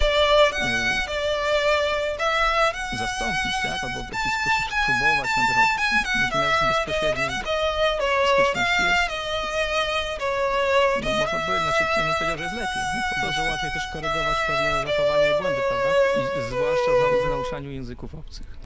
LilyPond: \new Staff \with { instrumentName = "violin" } { \time 4/4 \tempo 4 = 109 d''4 fis''4 d''2 | e''4 fis''2~ fis''8 a''8~ | a''8 gis''4 a''4 gis''8 fis''8 e''8~ | e''8 dis''8 e''16 fis''16 dis''4 cis''4 f''8~ |
f''8 dis''2 cis''4. | dis''8 e''2 fis''4.~ | fis''4. e''4. d''4 | cis''2 b'2 | }